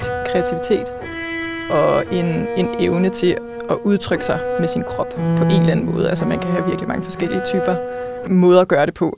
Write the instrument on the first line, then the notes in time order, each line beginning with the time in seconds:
double bass
0.00 B3
1.02 E4
2.05 A#3
4.17 B3
5.17 E3
6.19 F#3
7.22 B3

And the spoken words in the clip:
kreativitet og en, en evne til at udtrykke sig med sin krop på en eller anden måde. Altså man kan have virkelig mange forskellige typer måder at gøre det på.